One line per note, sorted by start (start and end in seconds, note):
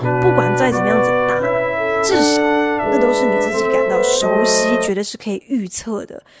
0.00 0.70 B2
0.00 0.71 D4
0.00 0.70 F#4
0.00 0.71 B4
0.70 1.39 B3
0.70 1.41 F#4
0.70 1.77 B4
0.70 1.41 D5
1.39 2.09 C#4
1.39 2.11 E4
1.39 2.11 E5
1.77 2.81 A4
2.11 2.81 D4
2.11 3.52 D4
2.11 2.78 F#5
2.78 3.53 G#3
2.78 3.50 B4
2.78 4.18 E5
3.50 4.20 A3
3.50 3.87 C4
3.50 4.90 C5
3.88 4.21 B3
4.20 4.90 F#3
4.20 4.90 A3
4.20 4.90 D#5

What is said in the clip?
不管再怎么样子大，至少。那都是你自己感到熟悉，觉得是可以预测的。